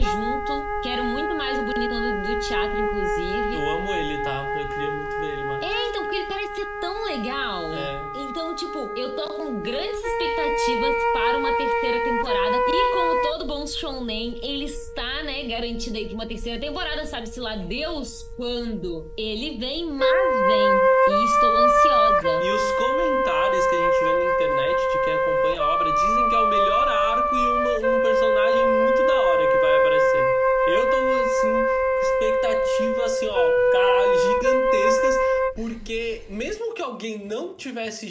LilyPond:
\new Staff \with { instrumentName = "flute" } { \time 4/4 \tempo 4 = 54 gis'1~ | gis'1~ | gis'4 ais'2 b'4 | ais'1~ |
ais'2 c''4 d''4 | c''2. d''4~ | d''4 c''2.~ | c''2 b'4 c''4 | }